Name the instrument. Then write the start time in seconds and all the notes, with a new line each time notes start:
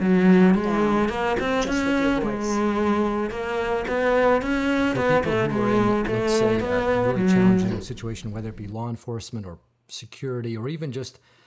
cello
0.00 F#3
0.54 G#3
1.09 A#3
1.39 C4
1.67 C#4
2.21 G#3
3.30 A#3
3.87 B3
4.41 C#4
4.95 B3
5.24 A3
5.49 G#3
6.07 A3
6.60 B3
7.15 F#3